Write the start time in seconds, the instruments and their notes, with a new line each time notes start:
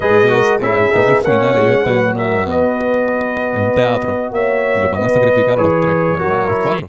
0.00 tuba G#3, trombone G#4, horn B4, trumpet D#5
0.28 trombone F#4, horn A#4
0.60 tuba C#4, trombone E4, horn G#4, trumpet E5
0.92 tuba B3, trombone D#4
1.23 tuba A#3, trombone C#4, horn C#5, trumpet F#5
1.56 tuba G#3
1.83 tuba F#3, trombone F#4, horn B4
2.16 horn A#4, trumpet E5
2.46 tuba B3, horn B4, trumpet D#5
4.31 tuba A#3, horn C#5, trumpet E5
4.94 tuba B3, horn B4, trumpet D#5
5.57 tuba E3, trombone G#4, trumpet C#5
6.18 tuba F#3, trombone F#4, horn A#4
6.47 trombone E4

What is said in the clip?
Entonces, eh, creo que al final ellos están en una en un teatro y los van a sacrificar a los tres, ¿verdad? A los cuatro.